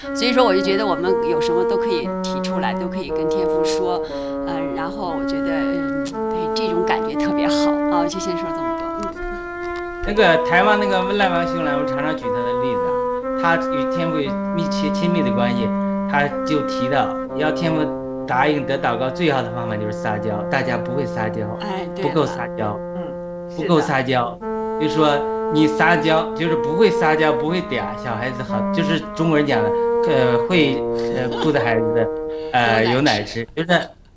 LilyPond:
\new Staff \with { instrumentName = "bassoon" } { \time 4/4 \tempo 4 = 59 cis'4 ais4 fis4 dis4 | cis4 cis'4 a4 d'4 | e'4 f'4 b4 c'4 | b4 c'4 g2 |
c'4 c4 f2~ | f1 | a2 ais4 gis4 | g8 gis8 ais4 ais,4 dis4 | }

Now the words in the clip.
所以说，我就觉得我们有什么都可以提出来，都可以跟天赋说，呃，然后我觉得，嗯，哎，这种感觉特别好啊，我就先说这么多，嗯，那个台湾那个温赖王兄来，我们常常举他的例子，啊，他与天父有密切亲密的关系，他就提到要天父答应得祷告最好的方法就是撒娇，大家不会撒娇，哎，对不够撒娇，嗯，不够撒娇，就说你撒娇就是不会撒娇，不会嗲，小孩子好，就是中国人讲的，呃，会呃哭的孩子，呃有奶吃吃，就是